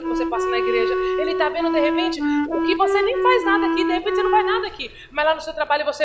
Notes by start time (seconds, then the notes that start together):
0.00 E4
0.31 F#4
1.55 E4
2.16 D4
2.47 E4
2.79 G4
3.10 F#4
3.40 E4
4.02 F#4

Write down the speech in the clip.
que você passa na igreja, ele está vendo de repente o que você nem faz nada aqui, de repente você não faz nada aqui, mas lá no seu trabalho você